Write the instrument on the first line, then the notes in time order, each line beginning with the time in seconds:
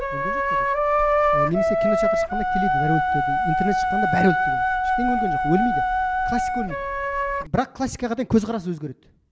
flute
0.00 C#5
0.74 D5
1.53 E5
2.28 F#5
6.69 C#5